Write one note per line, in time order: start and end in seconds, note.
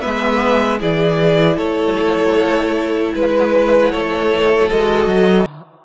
0.00 0.81 G#3
0.00 0.79 B3
0.00 0.79 B4
0.00 0.78 E5
0.79 1.57 E3
0.79 4.69 E4
0.79 1.56 G#4
0.79 1.57 D5
1.56 3.13 A3
1.56 3.12 A4
1.56 3.13 C#5
3.14 3.92 G#3
3.14 3.91 B4
3.14 3.92 B4
3.91 4.70 A3
3.91 5.46 A4
3.91 4.69 C#5
4.69 5.06 G#3
4.69 5.46 F#4
4.69 5.46 D#5
5.06 5.45 F#3